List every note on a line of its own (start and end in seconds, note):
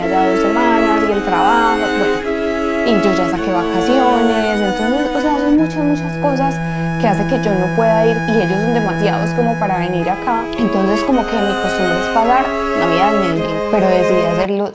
0.00 1.10 C#4
0.00 1.11 E4
0.00 0.56 A4
0.00 1.12 E5
0.56 3.33 G#4
1.10 2.21 C4
1.10 2.22 D#4
1.10 2.23 F#5
2.23 3.34 C#4
2.23 4.47 E4
2.23 3.35 E5
3.35 4.45 A3
3.35 4.46 C#5
3.35 5.57 F#5
4.45 5.56 B3
4.45 5.57 D#4
4.45 10.54 B4
5.57 10.01 E3
5.57 9.99 E4
5.57 11.13 G#5
9.99 11.13 E4
9.99 14.43 G#4
10.54 11.10 C#5
11.12 12.24 C4
11.12 12.22 D#5
11.12 12.24 F#5
12.22 13.35 C#4
12.22 13.33 C#5
12.22 13.35 E5
13.35 14.45 G#3
13.35 14.45 C5
13.35 14.45 D#5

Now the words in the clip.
allá dos semanas y el trabajo, bueno, y yo ya saqué vacaciones, entonces, o sea, son muchas, muchas cosas que hace que yo no pueda ir y ellos son demasiados como para venir acá. Entonces, como que mi costumbre es pasar Navidad en Medellín, pero decidí hacerlo